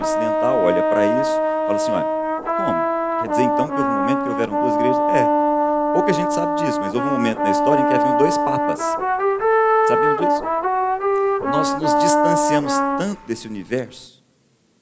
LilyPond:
\new Staff \with { instrumentName = "trombone" } { \time 4/4 \tempo 4 = 147 dis'1~ | dis'2 e'2 | d'4 cis'2 d'4~ | d'1~ |
d'4 cis'4 d'2~ | d'4. e'8 fis'8 g'8 a'4~ | a'4 d'8 e'8 fis'4 g'4 | cis'4 d'2 cis'4 | }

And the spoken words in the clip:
ocidental olha para isso fala assim: olha, como? Quer dizer então que houve um momento que houveram duas igrejas? É. Pouca gente sabe disso, mas houve um momento na história em que haviam dois papas. Sabiam disso? Nós nos distanciamos tanto desse universo